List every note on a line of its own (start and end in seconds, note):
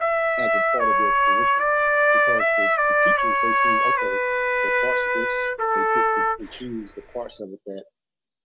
0.00 0.79 E5
0.79 1.59 C#5
1.59 2.39 D5
2.39 2.77 E5
2.77 3.17 D5
3.17 3.97 C#5
3.97 5.57 B4
5.59 6.39 A4